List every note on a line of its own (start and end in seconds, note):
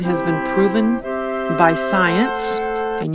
0.00 1.02 C3
0.00 1.02 E4
0.00 1.03 G4
0.00 1.01 C5
1.01 2.03 C4
1.01 2.04 G4
1.01 3.04 C5
1.01 2.02 E5
2.03 3.04 A3
2.03 3.04 A4
2.03 3.04 F#5